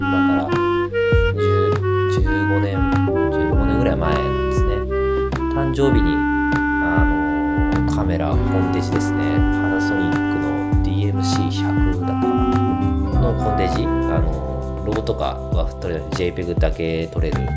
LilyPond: \new Staff \with { instrumentName = "clarinet" } { \time 4/4 \tempo 4 = 135 cis'4 f'4 ais'4 gis'4 | fis'4 dis'4 cis'4 e'8 dis'8 | cis'4 fis'2 g'4 | e'4 d'2.~ |
d'2. cis'4 | d'1~ | d'4 c'4 d'4 c'4~ | c'4. b16 a16 b4 e'4 | }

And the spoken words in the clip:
今から10 15年15年ぐらい前なんですね。誕生日にあのカメラコンデジですね。パナソニックの DMC100 だったかな。のコンデジあのロゴとかはとりあえず JPEG だけ撮れる